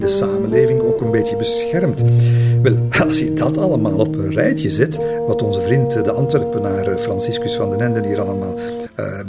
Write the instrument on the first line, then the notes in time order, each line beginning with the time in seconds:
tuba
0.00 G3
0.50 A3
1.01 A#3
1.96 A#2
2.95 D#3
4.93 A#3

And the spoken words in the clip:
de samenleving ook een beetje beschermt. Wel, als je dat allemaal op een rijtje zet, wat onze vriend de Antwerpenaar Franciscus van den Ende hier allemaal uh,